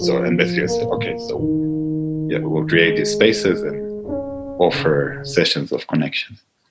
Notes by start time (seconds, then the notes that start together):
0.00 F3
0.66 A#3
1.38 D#3
2.70 G#3
4.08 C#4
4.73 C#3